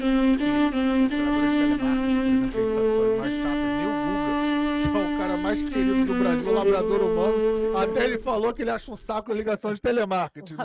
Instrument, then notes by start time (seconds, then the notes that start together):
viola
0.00 C4
0.39 D4
0.72 C4
1.10 D4
1.78 C4
2.54 A3
3.23 D4
5.71 C4
6.07 B3
6.45 A3
6.62 G3
6.76 A3